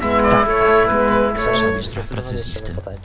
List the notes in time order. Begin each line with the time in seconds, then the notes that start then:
0.00 G#3 B3 E4 E5
0.23 D5
0.45 A3 C#5
0.87 G#3 B3 B4
1.34 A3 C#5